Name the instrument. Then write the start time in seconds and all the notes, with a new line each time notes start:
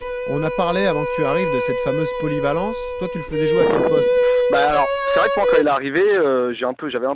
violin
0.00 B4
3.32 A#4
3.76 B4
4.71 C#5
5.41 B4